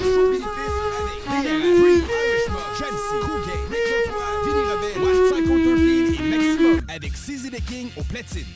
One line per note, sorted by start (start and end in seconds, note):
0.00 0.41 F#4
0.41 1.23 G#4
1.26 1.44 C#4
1.44 1.62 D#4
1.62 2.03 F4
2.08 2.48 A#4
2.48 3.71 G#4
3.71 4.09 A#4
4.09 4.91 G#4
4.95 5.34 F#4
5.34 6.16 E4
6.18 6.58 D#4
6.58 6.78 E4